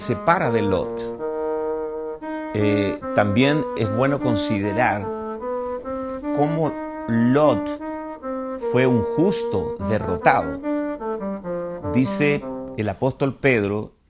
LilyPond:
\new Staff \with { instrumentName = "bassoon" } { \time 4/4 \tempo 4 = 150 gis4 ais4 ais,4 dis4~ | dis4. dis'4 d'4 c'8~ | c'8 b4 c'4 d'4 dis'8~ | dis'8 a4 b4 c'4 d'8~ |
d'8 dis'2 d'4 dis'8~ | dis'8 c'4 ais2~ ais8~ | ais8 g8 a8 b8 cis'8 d'4 a8 | g8 f4 d8 g4 c4 | }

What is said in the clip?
separa de Lot. Eh, también es bueno considerar cómo Lot fue un justo derrotado. Dice el apóstol Pedro